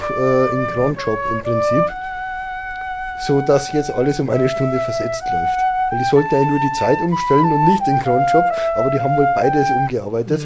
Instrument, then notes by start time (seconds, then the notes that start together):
flute
0.00 D5
0.95 C#5
1.44 D5
1.88 F#5
4.26 E5
5.20 F#5
5.90 G5
6.14 A5
7.10 B5
7.43 A5
7.79 G5
8.04 F5
8.50 E5
8.97 F5
9.42 G5